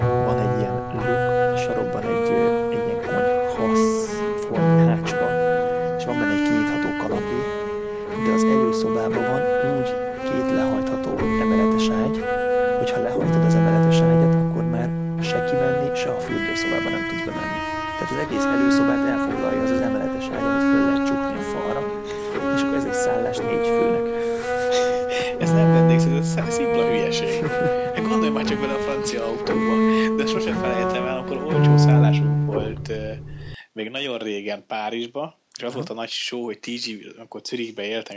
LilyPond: \new Staff \with { instrumentName = "double bass" } { \time 4/4 \tempo 4 = 59 b,4 b4 ais4 b8 a8 | gis8 e8 b4 d'4 gis4 | a4 b4 c'4 a4 | b4 e2 b4 |
e'4 dis'4 cis'4 c'4 | cis'4 gis4 cis'8 b8 ais4 | b4 e4 ais4 b8 a8 | gis4 a4 fis4 d4 | }